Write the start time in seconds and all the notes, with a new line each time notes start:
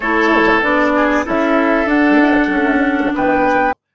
0.00 A3 E4 A4 C#5
0.62 B3 D4 D5
0.95 G#4
1.25 C#4 E4 A4 E5
1.85 D4 F#5
2.50 C#4
3.14 B3 B4 G5